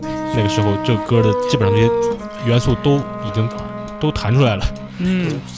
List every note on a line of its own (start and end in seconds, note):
0.00 1.09 D#4
1.10 1.60 B3
1.60 2.14 A#3
2.18 4.90 G#3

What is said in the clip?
那个时候这个歌的基本上这些元素都已经都弹出来了。嗯